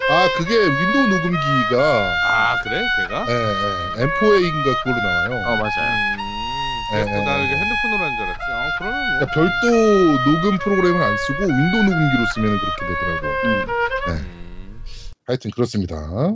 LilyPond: \new Staff \with { instrumentName = "oboe" } { \time 4/4 \tempo 4 = 136 c''4 cis''2 dis''4 | f''2 fis''4 dis''4~ | dis''4 cis''4 dis''4 f''4 | fis''8. gis''4~ gis''16 ais''2 |
gis''2. f''4 | fis''4 f''4 dis''2 | cis''2 fis''4 f''4 | dis''4 cis''4 c''4 ais'8 c''16 cis''16 | }